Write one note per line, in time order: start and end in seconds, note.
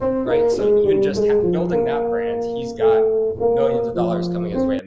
0.00 0.28 C4
0.28 0.56 A#3
0.58 0.84 G#3
0.84 1.12 G3
1.15 1.42 G#3
1.42 1.70 F3
1.70 2.79 A#3
2.79 3.35 A3
3.40 3.95 A#3
3.95 4.51 F3
4.54 4.79 C4